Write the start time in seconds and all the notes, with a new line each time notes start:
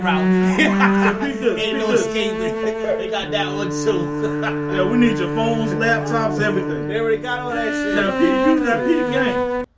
0.00 F#3
0.57 G3
1.11 A3
3.22 D3
7.51 D4
8.06 C4
8.58 B3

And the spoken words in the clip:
route. So peep this, Ain't peep no this. escaping. they got that one too. Yeah, we need your phones, laptops, oh. everything. They already got all that shit. Now, peep, You now, it. peep game.